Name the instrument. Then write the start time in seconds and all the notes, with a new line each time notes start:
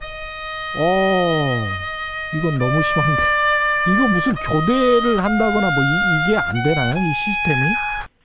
oboe
0.00 D#5
2.59 D5
4.35 D#5
5.25 F5
6.53 F#5
6.94 G#5